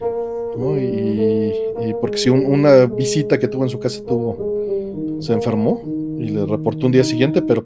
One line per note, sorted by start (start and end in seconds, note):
0.00 0.59 A#3
0.60 1.16 G3
1.16 1.74 A3
1.75 2.03 A#3
2.03 2.31 G#3
2.31 2.89 G3
2.89 4.05 G#3
4.07 4.36 A#3
4.38 4.66 G#3
4.66 4.93 G3
4.93 5.22 D#3
5.28 5.82 A#3
5.82 6.98 D#3
6.98 7.56 D#4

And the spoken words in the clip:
Y, porque si una visita que tuvo en su casa tuvo, se enfermó y le reportó un día siguiente, pero